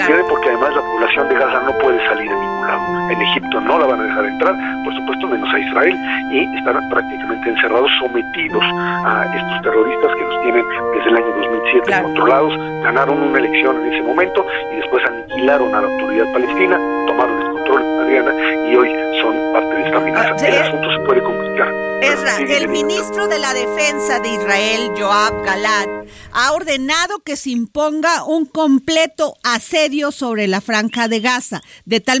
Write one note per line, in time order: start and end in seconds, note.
0.00 1.13 A3
0.00 1.12 F4
0.00 10.74 C5
0.00 1.13 A5
1.12 1.70 A#3
1.12 2.25 E4
1.12 2.25 G5
1.71 2.26 A3
2.25 2.83 G3
2.25 3.41 F4
2.25 3.38 A5
2.85 3.39 F3
3.39 8.49 C4
3.39 8.50 E4
3.39 8.48 G5
8.48 9.62 F3
8.48 9.08 F4
8.48 9.04 A5
9.05 9.66 E4
9.05 9.61 G5
9.63 10.76 A3
9.63 11.89 F4
9.63 10.75 F5
10.74 11.89 A#3
10.74 15.27 A#4
10.74 11.88 D5
11.89 13.04 D#3
11.89 16.41 D#4
11.89 15.28 G5
13.04 14.15 D#4
14.15 15.29 C#4
15.28 16.45 C4
15.28 16.43 C5
15.28 17.54 G#5
16.41 17.57 D4
16.41 17.54 F4
16.41 22.64 A#4
17.55 19.81 D#4
17.55 26.07 D#4
17.55 20.94 G5
19.81 20.94 D#3
20.94 22.64 G3
20.94 22.63 D#5
22.64 26.04 G#3
22.64 26.04 G#4
22.64 26.06 C5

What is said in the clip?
se pierden, porque además la población de Gaza no puede salir a ningún lado. En Egipto no la van a dejar entrar, por supuesto, menos a Israel, y están prácticamente encerrados, sometidos a estos terroristas que los tienen desde el año 2007 Claro. controlados, ganaron una elección en ese momento y después aniquilaron a la autoridad palestina, tomaron el control, Adriana, y hoy son parte de esta amenaza. Ah, sí, el eh, asunto se puede complicar. Esra, el ministro de la Defensa de Israel, Joab Galat, ha ordenado que se imponga un completo asedio sobre la franja de Gaza, de tal